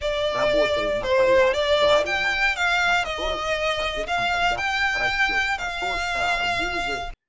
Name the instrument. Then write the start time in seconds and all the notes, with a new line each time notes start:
violin
0.01 D5
1.02 C5
1.53 D5
2.06 G5
2.56 F5
3.04 D#5
4.06 F5
4.57 G5
5.57 F5